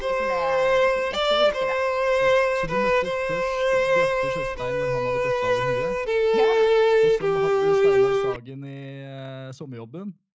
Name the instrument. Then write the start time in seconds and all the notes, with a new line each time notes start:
violin
0.00 C5
1.13 D5
1.53 C5
2.68 B4
3.03 C5
4.57 B4
6.06 A4
7.20 G4